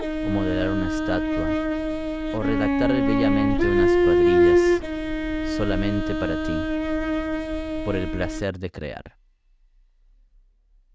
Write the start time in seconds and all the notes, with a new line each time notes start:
0.00 D#4
2.41 C#4
3.59 F4
4.82 D#4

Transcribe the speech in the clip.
o modelar una estatua o redactar bellamente unas cuadrillas solamente para ti, por el placer de crear.